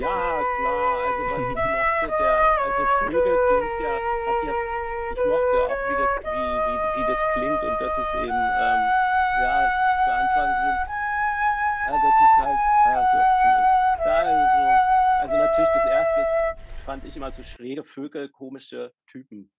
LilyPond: \new Staff \with { instrumentName = "flute" } { \time 4/4 \tempo 4 = 116 b'2. e''4 | dis''4 cis''4 b'4 ais'4~ | ais'2 b'4 cis''4 | dis''1 |
fis''1~ | fis''4 gis''2 a''4 | gis''4 fis''2 e''8 fis''8~ | fis''4. e''2~ e''8 | }